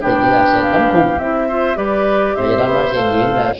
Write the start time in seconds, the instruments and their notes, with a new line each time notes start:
0.00 bassoon B3, clarinet D4, oboe G4, flute G5
0.61 flute F5
1.18 bassoon C4, clarinet E4, flute E5
1.48 clarinet F4, oboe C5
1.75 bassoon G3, clarinet G4, oboe B4, flute D5
2.35 bassoon C4, oboe C5, flute E5
2.65 bassoon B3
2.92 bassoon A3, clarinet A4, flute F5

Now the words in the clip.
thì chúng ta sẽ đóng khung. Và do đó nó sẽ diễn ra